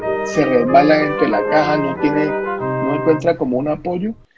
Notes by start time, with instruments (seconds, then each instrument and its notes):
0.00 tuba G3, trombone D#4, horn A#4, trumpet D#5
0.33 tuba D#3, trombone G4, horn C5
0.67 tuba F3, trombone G#4, trumpet D5
0.96 tuba G3, trombone G4, horn B4
1.17 trombone F4
1.29 tuba G#3, trombone D#4, trumpet C5, horn C5
1.47 trombone D4
1.62 tuba F3, trombone D#4, horn G#4
1.92 tuba G3, horn G4, trumpet B4
1.99 trombone D4
2.26 trombone D#4
2.45 trombone F4
2.59 tuba C3, trombone D#4, trumpet C5